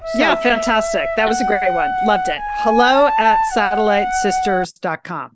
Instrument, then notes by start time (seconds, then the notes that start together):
flute
0.00 E5
1.17 F#5
2.35 G#5
2.93 A5
3.49 F#5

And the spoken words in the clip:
So, yeah, fantastic. That was a great one. Loved it. Hello at satellitesisters.com.